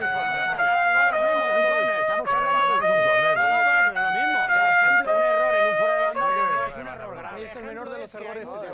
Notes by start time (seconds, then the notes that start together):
0.00 F#5
0.57 F5
1.12 D#5
2.25 C#5
2.80 D#5
3.35 F5
3.94 F#5
4.48 F5
5.06 D#5
6.15 C#5